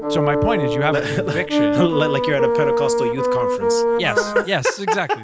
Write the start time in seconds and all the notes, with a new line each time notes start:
0.00 D3
1.48 D4
1.89 B3
2.37 A#3
3.15 B3
3.60 A#3
4.02 G#3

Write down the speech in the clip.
so my point is you have a conviction. like, you're at a Pentecostal youth conference. yes, yes, exactly.